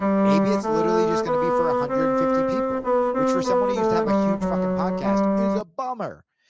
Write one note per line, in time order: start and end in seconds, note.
0.00 0.62 G3
0.62 1.24 A3
1.25 1.87 B3
1.88 2.81 C4
2.84 3.13 B3
3.13 3.43 C4
3.43 3.74 B3
3.74 4.05 A3
4.05 4.36 G3
4.40 5.02 F#3
5.02 5.61 G3